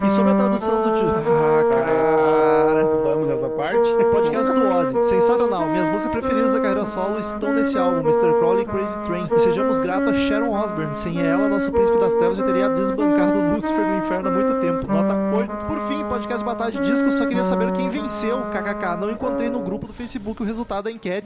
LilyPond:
\new Staff \with { instrumentName = "bassoon" } { \time 4/4 \tempo 4 = 97 g4 a4 ais4 dis4~ | dis2 ais4 c'4 | ais4 dis'4 c'4 gis4 | cis'8 c'8 ais4 gis4 ais8 c'8 |
cis'4 gis4 cis'4 ais4 | c'4 d'4 dis'4 c'4 | g4 gis2 cis'4 | fis4 gis2 cis4 | }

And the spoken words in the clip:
E sobre a tradução do. ti- Ah, cara. Pulamos essa parte. Podcast do Ozzy. Sensacional. Minhas músicas preferidas da carreira solo estão nesse álbum, Mr. Crowley e Crazy Train. E sejamos gratos a Sharon Osbourne. Sem ela, nosso príncipe das trevas já teria desbancado Lucifer no inferno há muito tempo. Nota 8. Por fim, podcast Batalha de Discos, só queria saber quem venceu. KKK. Não encontrei no grupo do Facebook o resultado da enquete.